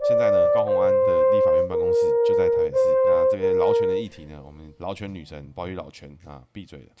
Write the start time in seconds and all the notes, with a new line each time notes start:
0.00 D5
0.67 C5
1.70 A#4
2.72 C5
3.39 A#4